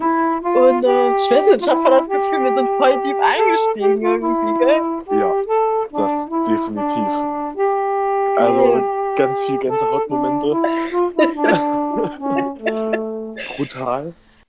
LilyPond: \new Staff \with { instrumentName = "saxophone" } { \time 4/4 \tempo 4 = 143 e'4 f'4 g'4.~ g'16 f'16 | e'4 g'2. | a'4 g'8 f'8 e'2 | g'4 a'4 d'4 e'4 |
d'2 g'2~ | g'2. a'4 | d'4 e'4 f'8 e'8 d'4~ | d'4 cis'4 a2 | }